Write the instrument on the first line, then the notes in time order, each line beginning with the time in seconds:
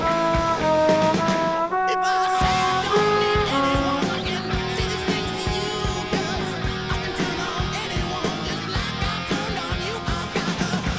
trombone
0.00 E4
0.58 D#4
1.16 E4
1.71 F#4
2.89 G#4
3.50 C#4
4.05 F#4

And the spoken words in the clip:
If I say I don't